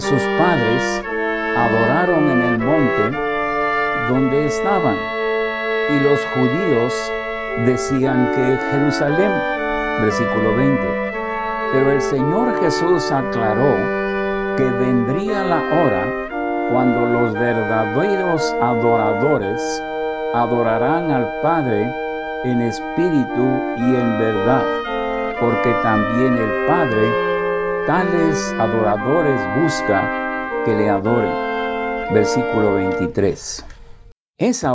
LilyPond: <<
  \new Staff \with { instrumentName = "trumpet" } { \time 4/4 \tempo 4 = 58 d''4 cis''4 d''8 e''8 f''4 | e''2.~ e''8. fis''16~ | fis''8. g''8 fis''8 e''2 d''16~ | d''2~ d''8. dis''4 f''16~ |
f''8. g''4 f''4 g''4~ g''16~ | g''1 | f''4 dis''4 d''2 | c''2 f''2 | }
  \new Staff \with { instrumentName = "oboe" } { \time 4/4 ais'4 a'4. cis''8 d''4 | cis''2.~ cis''8. a'16~ | a'8. d''2 cis''4 a'16~ | a'8. b'2 c''4 ais'16~ |
ais'1~ | ais'2. dis''4~ | dis''8 d''4 c''4. b'4 | g'2 c''4 ais'4 | }
  \new Staff \with { instrumentName = "horn" } { \time 4/4 g'8 f'8 e'4 f'8 g'8 a'4~ | a'2.~ a'16 g'8 fis'16~ | fis'16 e'8 d'4 b'4 a'8 g'8 fis'16~ | fis'8. g'2. f'16~ |
f'8. dis'4~ dis'16 d'8. dis'4~ dis'16~ | dis'2~ dis'8 f'8 dis'8 d'8 | c'8 d'8 dis'8 g'8 gis'4 g'8 f'8 | dis'4. d'8 c'4 d'4 | }
  \new Staff \with { instrumentName = "bassoon" } { \time 4/4 g4 a8 g8 f8 e8 d4 | a2.~ a8. d'16~ | d'16 cis'8 b8 a8 g4 a4 d16~ | d8. g2 c'4 d'16~ |
d'8. dis'4 ais4 dis4~ dis16~ | dis2 dis'8 d'8 c'8 ais8 | a8 b8 c'4 f4 g4 | c4 c'8 ais8 a4 ais4 | }
>>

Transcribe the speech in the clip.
sus padres adoraron en el monte donde estaban y los judíos decían que Jerusalén, versículo 20. Pero el Señor Jesús aclaró que vendría la hora cuando los verdaderos adoradores adorarán al Padre en espíritu y en verdad, porque también el Padre tales adoradores busca que le adoren. Versículo 23. Esa